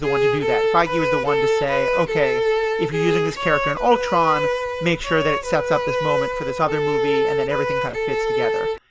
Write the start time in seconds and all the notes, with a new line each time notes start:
0.03 G#4
0.41 A4
0.85 B4
1.25 A4
1.67 B4
2.06 A4
2.91 G#4
3.36 C#5
3.75 B4
5.03 C#5
5.43 B4
6.66 A4
7.48 B4
7.93 A4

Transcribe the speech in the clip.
the one to do that. Feige was the one to say, okay, if you're using this character in Ultron, make sure that it sets up this moment for this other movie and that everything kind of fits together.